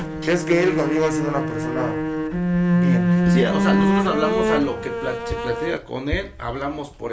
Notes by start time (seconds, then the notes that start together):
0.00 D#3
2.31 F3
3.47 G3
4.05 A3
4.61 A#3